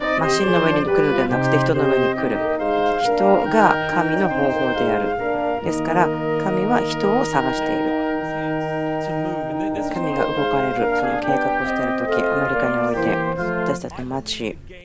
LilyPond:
<<
  \new Staff \with { instrumentName = "flute" } { \time 4/4 \tempo 4 = 139 dis''4 d''2 c''4 | dis''2 f''2 | g''2. f''4~ | f''4 dis''2.~ |
dis''4 g''2.~ | g''1 | f''2 g''4 dis''4~ | dis''4 d''4 c''2 | }
  \new Staff \with { instrumentName = "oboe" } { \time 4/4 d''8 c''4. b'4 g'4 | c''4 g'4 c''4 ais'4~ | ais'2 c''2 | ais'1~ |
ais'1~ | ais'2. c''4~ | c''4 ais'8 gis'8 g'2 | f'2 g'4 f'4 | }
  \new Staff \with { instrumentName = "horn" } { \time 4/4 dis'8 g'8 gis'8 d'8 g'8 f'8 dis'4 | g'4 dis'2 d'4 | dis'1 | d'4 ais2.~ |
ais4 dis'2.~ | dis'1~ | dis'4 d'2 c'4~ | c'4 ais2 a4 | }
  \new Staff \with { instrumentName = "tuba" } { \time 4/4 c'4 f4 g4 c4 | c'4. ais8 gis4 ais4 | dis4 dis'8 d'8 c'8 ais8 gis4 | ais4 dis2.~ |
dis4 dis'2 dis4~ | dis2 dis'8 d'8 c'8 ais8 | gis4 ais4 b4 c'4 | a4 ais4 e4 f4 | }
>>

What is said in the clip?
マシンの上に来るのではなくて人の上に来る。人が神の方法である。ですから、神は人を探している。神が動かれる、その計画をしているとき、アメリカにおいて、私たちの町、